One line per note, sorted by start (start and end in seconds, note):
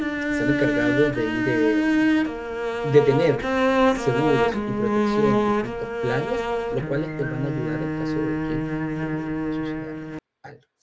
0.00 1.13 D4
1.14 2.25 D#4
2.25 3.39 A#3
3.43 3.96 C4
3.96 4.52 A#3
4.53 5.64 G#3
5.64 6.78 A#3
6.81 10.19 D#3